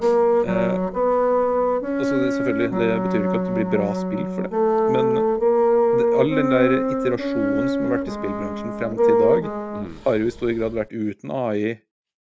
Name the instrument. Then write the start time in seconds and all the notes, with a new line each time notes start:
bassoon
0.00 A#3
0.46 F#3
0.92 B3
1.81 C#4
2.71 F#3
4.50 A3
5.39 A#3
6.27 C4
7.16 C#4
8.05 G#3
8.96 A#3
9.40 G#3